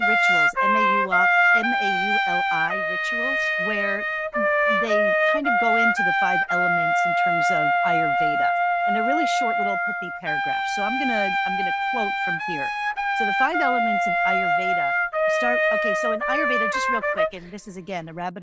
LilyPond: \new Staff \with { instrumentName = "trumpet" } { \time 4/4 \tempo 4 = 111 f''4 c''4 f''4 g''4~ | g''4 dis''2. | d''4 dis''4 f''4 g''4 | f''1~ |
f''2. g''4~ | g''2. gis''4 | g''4 f''2. | dis''2 d''4 c''8 d''16 dis''16 | }